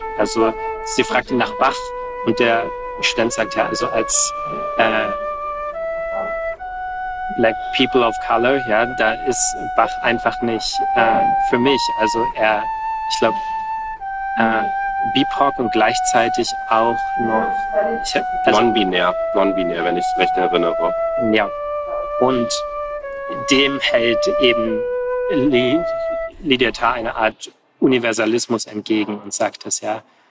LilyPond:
\new Staff \with { instrumentName = "flute" } { \time 4/4 \tempo 4 = 73 a'4. b'2~ b'8 | cis''4 d''2 e''4 | fis''1~ | fis''4 g''4 ais''4 a''4~ |
a''4 g''2 fis''4 | g''2 fis''4 e''4 | fis''4 e''4 d''2 | cis''4 d''4 b'4 e''4 | }